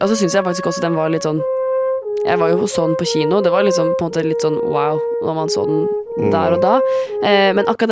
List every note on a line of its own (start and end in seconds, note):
0.00 1.35 C#5
1.36 2.02 C5
2.02 2.69 G#4
2.70 3.02 C5
3.02 3.36 A#4
3.36 4.03 C5
4.06 5.36 A#4
5.36 6.03 G#4
6.06 6.39 A#4
6.39 7.06 C5
7.06 7.40 G#4
7.43 7.75 A#4